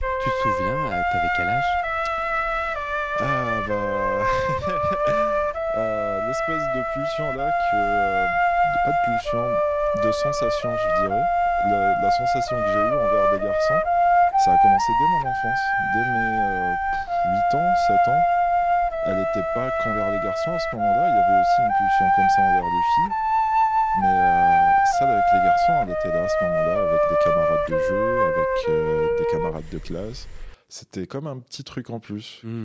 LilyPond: \new Staff \with { instrumentName = "flute" } { \time 4/4 \tempo 4 = 65 c''4 f''4 e''4 d''4 | c''4 d''4 e''2 | f''2 d''4. dis''8 | f''4. dis''8 d''8 dis''8 f''8 g''8 |
ais''8 g''2 f''4.~ | f''8 e''2 f''4 g''8~ | g''8 ais''8 a''4 g''4 f''4 | dis''4 d''4 c''4 ais'4 | }